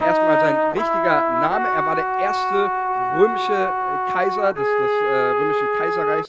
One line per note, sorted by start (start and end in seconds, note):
0.00 0.76 D#4
0.76 1.51 E4
1.51 4.55 F#4
4.55 6.25 G#4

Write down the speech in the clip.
erstmal sein richtiger Name. Er war der erste römische äh, Kaiser des, des äh, römischen Kaiserreichs.